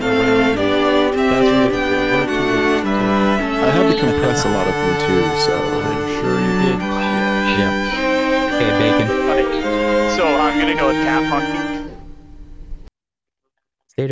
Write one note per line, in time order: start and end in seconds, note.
0.00 0.57 A3
0.00 0.54 C4
0.00 0.56 A4
0.00 0.56 F5
0.54 1.13 B3
0.54 1.11 D4
0.54 2.25 G4
0.54 1.12 D5
1.13 1.70 C4
1.13 1.41 E5
1.41 1.69 D5
1.70 2.27 B3
1.70 3.38 D4
1.70 2.27 G5
2.25 2.82 A3
2.25 2.82 F#4
2.25 2.84 F#5
2.82 3.39 G3
2.82 3.40 B4
2.82 3.96 E5
3.38 3.97 A3
3.38 3.95 C#4
3.38 6.80 A4
3.96 6.22 D3
3.96 7.92 D4
3.96 6.22 F#5
6.22 6.79 F#3
6.22 6.79 A5
6.79 7.90 G3
6.79 7.94 B4
6.79 9.59 G5
7.90 8.46 C4
7.90 8.49 D#4
7.90 8.51 C5
8.50 9.06 B3
8.50 9.05 D4
8.50 9.06 D5
9.05 9.34 C4
9.05 10.19 D#4
9.05 9.62 G4
9.35 9.63 A#3
9.59 10.19 G#3
9.59 10.17 C5
9.59 10.72 F5
10.17 10.74 A#3
10.17 10.77 D4
10.17 11.86 A#4
10.74 11.87 D#3
10.74 11.31 D#4
10.74 11.88 G5
11.31 11.88 D4